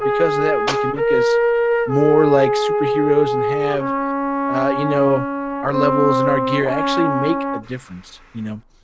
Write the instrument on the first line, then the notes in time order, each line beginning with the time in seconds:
trombone
0.00 G#4
0.96 A#4
1.89 G#4
3.78 C#4
5.69 C4
6.68 C#4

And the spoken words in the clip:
Because of that, they can make us more like superheroes and have, uh, you know, our levels and our gear actually make a difference. You know,